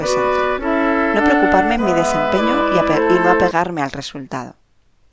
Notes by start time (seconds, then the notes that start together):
0.00 B3 F#4 B4 D5
0.58 C#4 E4 A4 E5
1.18 D4 F#5
1.77 G#3 B3 B4 E5
2.36 E4 D5
2.90 A3 A4 C5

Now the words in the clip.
esencia. No preocuparme en mi desempeño y, no apegarme al resultado.